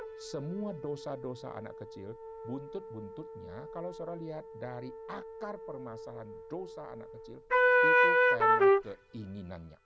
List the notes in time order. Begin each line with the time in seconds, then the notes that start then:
0.00 A4
7.50 B4
8.40 A4
8.60 G4